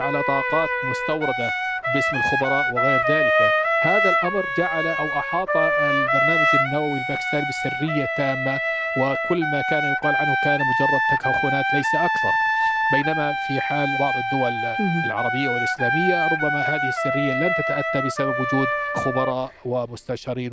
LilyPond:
\new Staff \with { instrumentName = "trumpet" } { \time 4/4 \tempo 4 = 99 b'2 fis''4 e''8 gis''8 | fis''8 e''8 dis''4 e''4 cis''4~ | cis''4 d''4 e''4 fis''4~ | fis''4 e''2~ e''8 fis''8~ |
fis''8 g''4 a''4 g''4 a''8~ | a''4. g''2~ g''8~ | g''4 fis''4 g''4 fis''4 | e''2 d''2 | }